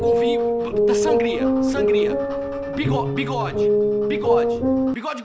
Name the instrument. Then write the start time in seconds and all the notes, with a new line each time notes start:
tuba
0.00 A#3
0.72 G#3
1.07 A#3
1.39 C4
1.76 G#3
2.09 C#4
2.84 C#3
3.53 G#3
4.24 A#3
4.61 C4